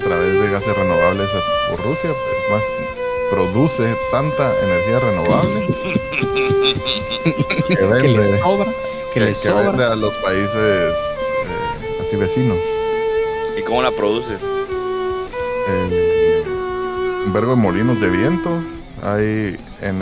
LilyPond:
\new Staff \with { instrumentName = "violin" } { \time 4/4 \tempo 4 = 102 g'4 c''4 d''4 c''4~ | c''4 b'4 c''2~ | c''2~ c''8 g'4 c''8~ | c''1~ |
c''4 d''2 c''8 ais'8 | a'1~ | a'8 g'8 fis'4 b'4 a'4 | fis'2 e'2 | }